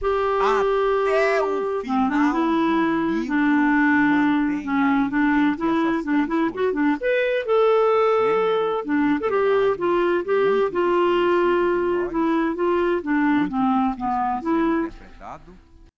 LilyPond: \new Staff \with { instrumentName = "clarinet" } { \time 4/4 \tempo 4 = 129 g'1 | c'8 d'8 e'2 d'4~ | d'2 cis'4 d'4 | e'4 d'8 e'8 fis'8 d'8 b'4 |
a'2. d'8. a'16 | g'4 f'4 g'4 f'4~ | f'2 e'4 f'4 | d'4 c'4 b4 e'4 | }